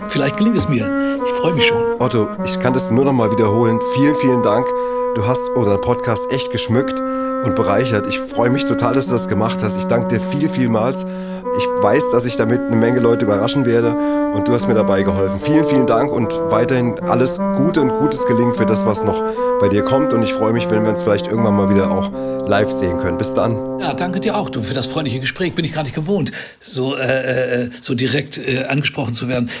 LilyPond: \new Staff \with { instrumentName = "bassoon" } { \time 4/4 \tempo 4 = 76 gis4 cis'8 b8 ais8 gis8 fis4 | b1~ | b8 c'2 cis'4 fis8~ | fis2~ fis8 b4 cis'8~ |
cis'4. d'4 g4 d8~ | d8 e4 f8 g8 a8 b8 g8 | a8 b8 c'4 f4 g4 | c1 | }